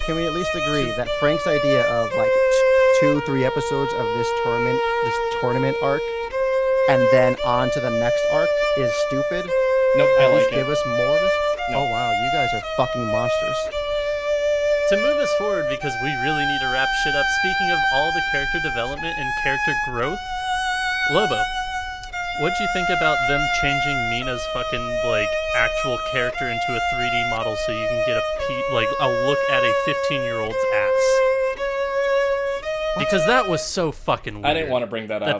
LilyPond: \new Staff \with { instrumentName = "violin" } { \time 4/4 \tempo 4 = 57 dis''4 d''4 c''4 ais'4~ | ais'2 c''4 d''4~ | d''4 c''4 d''4 f''4 | dis''4 d''2 g''4~ |
g''2 gis''4 fis''4~ | fis''4 f''2 dis''4~ | dis''4 f''4 dis''4 cis''4~ | cis''4 c''4 cis''4 dis''4 | }